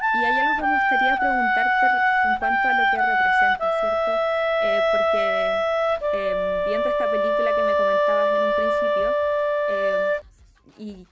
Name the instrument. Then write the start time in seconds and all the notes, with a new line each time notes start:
clarinet
0.00 A5
0.61 G5
1.17 F#5
2.40 G5
2.96 F#5
3.58 E5
6.00 D5